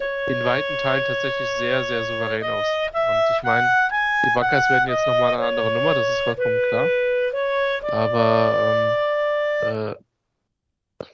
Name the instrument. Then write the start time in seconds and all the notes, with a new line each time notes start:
clarinet
0.00 C#5
2.40 D#5
2.93 E5
3.43 F#5
3.90 G#5
4.39 F#5
4.87 D#5
5.38 C#5
6.37 B4
7.32 C#5
7.82 D5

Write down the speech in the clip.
in weiten Teilen tatsächlich sehr, sehr souverän aus. Und ich meine, die Buckeyes werden jetzt nochmal eine andere Nummer, das ist vollkommen klar. Aber ähm, äh,